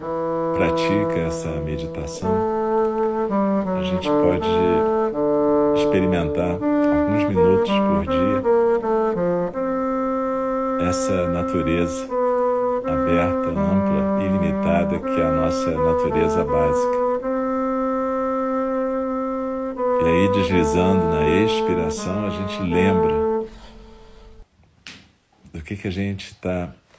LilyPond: \new Staff \with { instrumentName = "bassoon" } { \time 4/4 \tempo 4 = 82 e2. a4~ | a8 g8 fis8 d8 a4 d4~ | d4 d'4 ais8 g8 c'8 ais8 | a8 f8 c'2.~ |
c'8 b4 c'4 g4.~ | g8 c'4 b8 a8 b4 c'8~ | c'2. b4 | a2 gis4 a4 | }